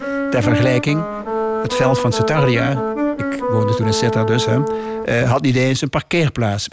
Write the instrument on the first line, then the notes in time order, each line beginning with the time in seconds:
bassoon
0.00 C#4
0.41 D4
0.87 G#3
1.24 A3
1.68 B3
2.10 A3
2.34 B3
2.53 C#4
2.74 A3
2.95 D4
3.17 C#4
3.39 B3
3.80 A3